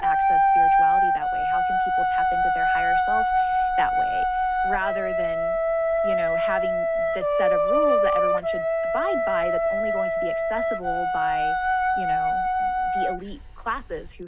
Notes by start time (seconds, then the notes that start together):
0.00 G5
1.18 F#5
4.81 E5
7.20 D5
8.42 E5
10.80 F#5